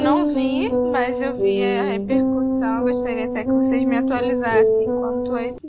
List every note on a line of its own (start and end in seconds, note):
0.00 0.33 D4
0.33 0.68 C4
0.69 1.38 B3
1.38 2.07 G3
2.08 2.78 C4
2.78 3.45 B3
3.45 4.15 C4
4.16 4.51 B3
4.51 4.86 A3
4.86 5.55 B3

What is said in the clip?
não vi, mas eu vi a repercussão. Eu gostaria até que vocês me atualizassem quanto a esse